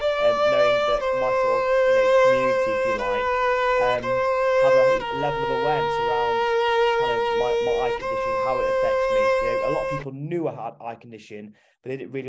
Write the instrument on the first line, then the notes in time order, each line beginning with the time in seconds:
violin
0.00 D5
1.00 C5
2.98 B4
4.02 C5
5.00 A#4
8.00 C5